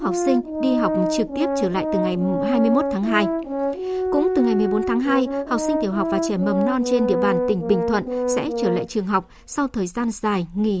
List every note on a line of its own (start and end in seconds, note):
0.00 0.43 F4
0.43 1.27 D#4
1.27 1.69 C#4
1.72 2.13 D#4
2.13 2.99 C#4
3.02 3.43 E4
3.43 3.74 C#4
3.74 5.02 F#4
5.04 5.23 B3
5.23 5.44 C#4
5.46 5.89 D#4
5.90 6.33 E4
6.34 6.76 C#4
6.76 7.57 B3
7.57 8.00 A#3
8.04 8.46 B3
8.46 8.89 A#3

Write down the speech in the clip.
học sinh đi học trực tiếp trở lại từ ngày 21 tháng 2. Cũng từ ngày 14 tháng 2, học sinh tiểu học và trẻ mầm non trên địa bàn tỉnh Bình Thuận sẽ trở lại trường học sau thời gian dài nghỉ